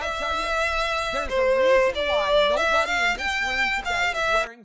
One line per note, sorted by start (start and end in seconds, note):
0.00 1.28 E5
1.29 1.93 C5
1.95 2.56 D5
2.56 2.85 E5
2.85 3.17 F5
3.18 3.82 G5
3.85 4.14 F5
4.14 4.46 E5